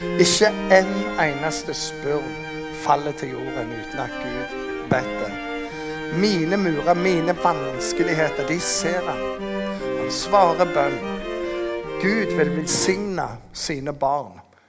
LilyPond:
<<
  \new Staff \with { instrumentName = "violin" } { \time 4/4 \tempo 4 = 147 c''4 dis''4 f''2 | g''1~ | g''8 f''8 g''2. | f''2 g''2~ |
g''2 dis''4 f''4~ | f''4 g''8 f''8 dis''4 d''4 | c''4 dis''4 f''4 dis''4 | d''4 c''2 ais'4 | }
  \new Staff \with { instrumentName = "violin" } { \time 4/4 gis'4 ais'4 c''4 ais'4~ | ais'1~ | ais'2 d''4 g'4 | c''4 ais'2.~ |
ais'8 c''8 d''4 c''4. a'8 | b'8 c''8 d''4 c''4 b'4 | g'4 c''4. ais'4 c''8~ | c''8 ais'4. a'4 f'4 | }
  \new Staff \with { instrumentName = "viola" } { \time 4/4 f'4 dis'2 d'4 | dis'1~ | dis'2 d'4 dis'4~ | dis'4 d'4 dis'2~ |
dis'4 d'4 g'4 f'4 | gis'4 g'2. | dis'4 g'4 f'4 g'8 f'8~ | f'4 g'4 f'8 dis'8 d'4 | }
  \new Staff \with { instrumentName = "cello" } { \time 4/4 f4 g4 gis4 ais4 | dis1 | dis'4. d'8 c'8 b8 c'8 ais8 | gis4 ais4 dis2 |
dis'4 b4 c'8 ais8 a8 d'8~ | d'8 c'8 b8 g8 c'4 g4 | c4 c'4 d'4 g8 a8 | ais4 dis4 f4 ais,4 | }
>>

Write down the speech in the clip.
Ikke en eneste spurv faller til jorden uten at Gud vet det. Mine murer, mine vanskeligheter, de ser han. Han svarer bønn. Gud vil velsigne sine barn.